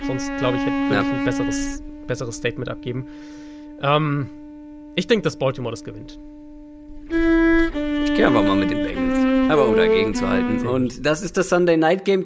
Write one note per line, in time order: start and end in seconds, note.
0.00 1.75 C#4
1.75 7.10 D4
7.10 7.70 E4
7.73 8.92 D4
8.94 9.53 C4
9.53 10.12 A3
10.13 10.72 B3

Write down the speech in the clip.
Sonst, glaube ich, hätte könnte ja. ich ein besseres, besseres Statement abgeben. Ähm, ich denke, dass Baltimore das gewinnt. Ich gehe einfach mal mit den Bengals. Aber um dagegen zu halten. Und das ist das Sunday Night Game.